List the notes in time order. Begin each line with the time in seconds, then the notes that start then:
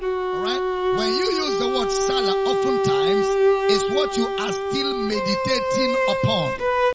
0.00 F#4
1.46 G4
5.12 C5
6.59 B4